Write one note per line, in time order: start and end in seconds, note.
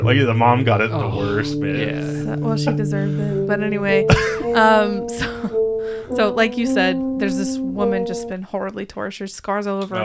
0.00 1.11 A2
1.12 3.29 D3
3.29 3.84 G3
3.87 4.41 A3
4.41 5.51 A#3
5.51 6.06 A3
6.09 6.63 B3
6.63 7.74 C4
7.78 8.32 A#3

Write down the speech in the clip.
Like the mom got it the Oh, worst, man. Yeah. So- well, she deserved it. But anyway, um, so, so like you said, there's this woman just been horribly tortured, scars all over her